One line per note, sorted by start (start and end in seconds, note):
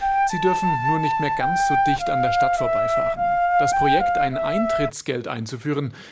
0.00 0.29 G5
0.29 1.40 A5
1.40 1.97 G5
1.99 2.56 F5
2.57 3.14 E5
3.16 3.72 F5
3.72 3.99 G5
3.99 4.28 F5
4.32 4.89 E5